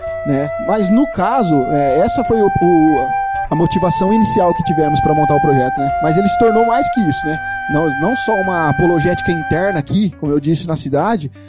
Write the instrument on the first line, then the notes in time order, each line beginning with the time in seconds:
flute
0.00 E5
1.17 F5
2.31 G5
3.49 A5
4.63 G5
5.78 F5
6.93 G5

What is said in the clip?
né? Mas no caso, é, essa foi o- o, a motivação inicial que tivemos para montar o projeto, né? Mas ele se tornou mais que isso, né? Não, não só uma apologética interna aqui, como eu disse na cidade,